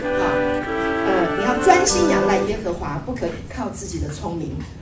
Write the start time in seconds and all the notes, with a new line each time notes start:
0.00 B3 D4 G4 B4
0.65 C#4 E4 A4
1.24 D4
1.56 C4 F#4
1.87 G3 B3 D4 G4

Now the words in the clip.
啊，呃，你要专心仰赖耶和华，不可以靠自己的聪明。